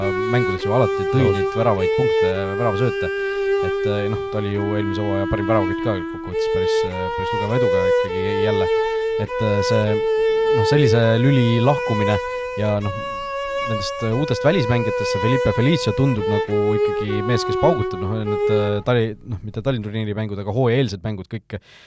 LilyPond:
\new Staff \with { instrumentName = "violin" } { \time 4/4 \tempo 4 = 102 fis'4 g'2 a'4 | g'2.~ g'8. e'16~ | e'2~ e'8. a'4 ais'16~ | ais'8. b'4 a'2 b'16~ |
b'8. a'2 b'4~ b'16~ | b'4.~ b'16 cis''2~ cis''16 | b'2.~ b'8 a'8 | gis'4 fis'2 gis'4 | }